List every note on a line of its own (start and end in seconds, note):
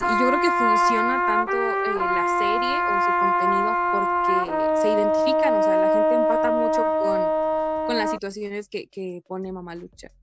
0.01 1.47 F4
1.47 1.96 G4
1.99 4.47 F4
4.47 8.18 D#4